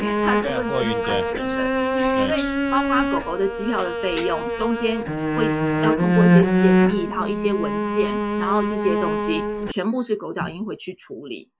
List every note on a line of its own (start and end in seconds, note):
0.00 0.43 G#3
0.43 1.36 A#3
1.37 2.29 C4
2.29 3.21 C#4
3.21 5.06 A#3
5.07 5.98 D#3
5.98 6.43 F3
6.43 6.89 F#3
6.89 9.66 G#3